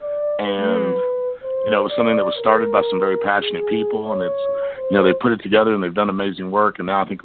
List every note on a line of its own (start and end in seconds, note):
0.00 0.43 D5
0.43 1.38 B4
1.41 1.88 C5
1.88 2.36 D5
2.36 3.31 A#4
3.35 4.02 G#4
4.02 4.74 C#5
4.75 5.22 C5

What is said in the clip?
and Mm. you know, it was something that was started by some very passionate people, and it's, you know, they put it together and they've done amazing work, and now I think